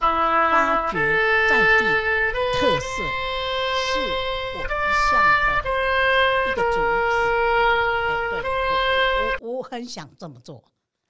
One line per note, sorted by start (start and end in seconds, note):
0.01 0.94 E4
0.94 2.34 A4
2.34 2.80 B4
2.80 4.68 C5
4.68 5.62 D5
5.64 6.56 C5
6.56 8.43 A#4
8.43 9.37 C5